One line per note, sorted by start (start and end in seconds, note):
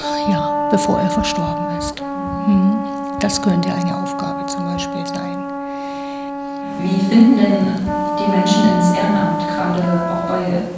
0.00 1.95 D4
1.95 7.82 C#4
7.83 9.78 D4
9.79 10.43 E4